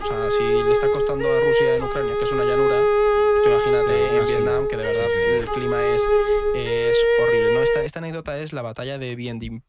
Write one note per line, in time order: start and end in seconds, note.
0.00 1.20 G#4
1.20 1.80 A#4
1.80 4.83 G#4
4.83 5.44 A#4
5.47 6.66 G#4
6.66 7.87 A#4